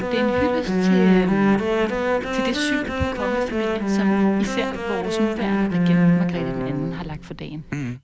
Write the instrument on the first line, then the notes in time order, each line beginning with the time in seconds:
cello
0.00 B3
0.67 F#3
1.28 G3
1.59 A3
1.89 B3
2.24 C4
2.53 D4
2.87 C4
3.16 B3
3.50 A3
3.80 G3
4.46 C4
4.74 A#3
5.04 A3
5.40 G3
5.70 F3
6.32 C3